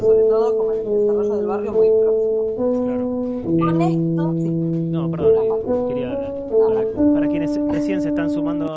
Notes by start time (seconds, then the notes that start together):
0.00 A3
0.84 G#3
1.72 A3
2.57 B3
3.44 E3
5.20 A3
5.66 B3
6.08 C#4
6.50 A3
6.96 D4